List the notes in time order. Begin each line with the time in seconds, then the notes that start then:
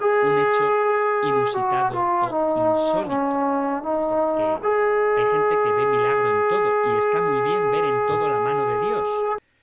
0.00 G#4
1.53 F#4
1.92 F4
2.30 D#4
3.06 C#4
3.83 D#4
4.63 G#4